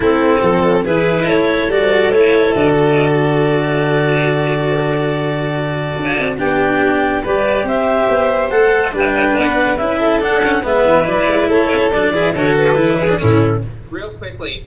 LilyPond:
<<
  \new Staff \with { instrumentName = "clarinet" } { \time 4/4 \tempo 4 = 141 a'2 b'4 cis''4 | d''4 cis''4 d''2~ | d''1~ | d''2. g''4~ |
g''4 d''4 e''2 | fis''4 g''4 fis''4 e''4 | fis''4 e''4 d''4 cis''4 | d''4 cis''8 b'4. a'4 | }
  \new Staff \with { instrumentName = "violin" } { \time 4/4 e'4 a'4 gis'4 a'4~ | a'1~ | a'1~ | a'2. g'4~ |
g'4 b'4 c''2~ | c''4 b'2~ b'8 a'8~ | a'4 b'2 a'4~ | a'8 gis'8 a'4. gis'8 e'4 | }
  \new Staff \with { instrumentName = "cello" } { \time 4/4 c'2 e'2 | fis'4 e'4 fis'2~ | fis'1~ | fis'2. d'4~ |
d'4 g'2. | a'4 d'2 e'4 | d'8 cis'8 b4 e'2 | d'8 e'8 fis'4 e'8. d'16 cis'4 | }
  \new Staff \with { instrumentName = "tuba" } { \time 4/4 a4 f4 e4 a4 | g4 a4 d2~ | d1~ | d2 d'8 c'8 b4~ |
b4 g4 c'4 b4 | a4 g4 b4 cis'4 | d'4 gis8 e8 fis8 gis8 a8 cis'8 | fis8 e8 d4 e4 a,4 | }
>>